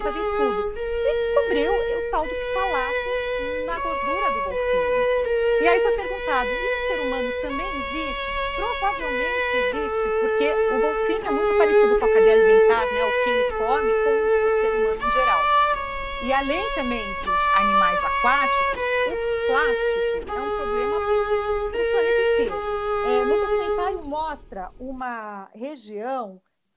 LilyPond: \new Staff \with { instrumentName = "viola" } { \time 4/4 \tempo 4 = 80 gis'4 ais'2 b'4~ | b'4 cis''4 b'4 ais'4 | b'2 cis''2 | b'4 a'2 gis'4 |
a'4 b'4 a'2 | d''4 cis''2 d''4 | cis''4 b'8 ais'4. gis'4~ | gis'4 ais'4 gis'2 | }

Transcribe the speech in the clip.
fazer estudo. E descobriu o tal do fitalato na gordura do golfinho. E aí foi perguntado: e no ser humano também existe? Provavelmente existe, porque o golfinho é muito parecido com a cadeia alimentar, né, o que ele come, com o ser humano em geral. E além também dos animais aquáticos, o plástico é um problema para o planeta inteiro. É, no documentário mostra uma região